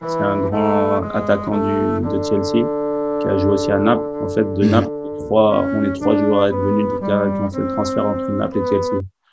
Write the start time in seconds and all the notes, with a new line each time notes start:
0.01 E3
0.51 A3
1.01 G#3
1.50 A3
2.02 D3
5.47 C#4
6.00 D4
6.49 B3
7.00 G3
7.51 C4
8.51 B3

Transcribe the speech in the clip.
C'est un grand attaquant du, de Chelsea qui a joué aussi à Naples. En fait, de mhm. Naples, on est trois, on est trois joueurs à être venus qui, ont fait le transfert entre Naples et Chelsea.